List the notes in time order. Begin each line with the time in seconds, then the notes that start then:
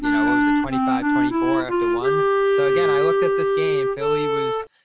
0.00 D4
0.68 C4
1.00 D4
1.29 E4
1.68 F4
2.01 G4
3.98 A4